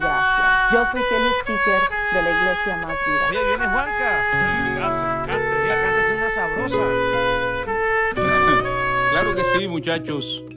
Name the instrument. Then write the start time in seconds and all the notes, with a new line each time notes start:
oboe
0.00 F#4
0.95 B4
1.45 C#5
1.90 G#4
2.88 C#5
3.34 B4
3.58 F#4
3.85 G#4
4.81 E4
5.27 A4
6.70 B4
7.66 A4
8.15 D5
8.63 C#5
9.36 C5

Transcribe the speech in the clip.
gracia. Yo soy Kelly Speaker de la Iglesia Más Vida. Oye, viene Juanca. Que cante, que cante. Oye, cántese una sabrosa. claro que sí, muchachos.